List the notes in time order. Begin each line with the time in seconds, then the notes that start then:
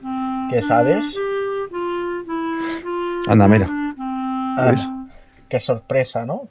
0.00 C4
0.57 D4
1.12 G4
1.70 F4
2.24 E4
2.82 F4
3.37 E4
3.64 D4
3.96 C4